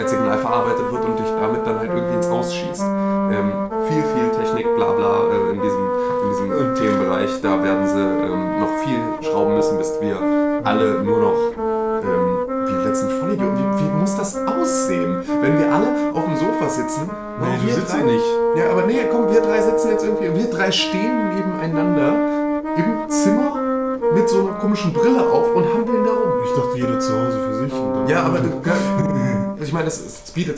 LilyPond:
\new Staff \with { instrumentName = "bassoon" } { \time 4/4 \tempo 4 = 65 c'8 b8 a4 f4 g4 | a4 ais4 b4 c'4 | d'4 dis'4 dis4 d'8 c'8 | ais8 a8 b8 c'4 g4 c'8~ |
c'8 d'4 dis'4 gis4 ais8~ | ais8 dis2 dis'4 d'8~ | d'8 dis'8 d'8 c'8 ais8 gis8 ais4 | b4 c'4 c4 g4 | }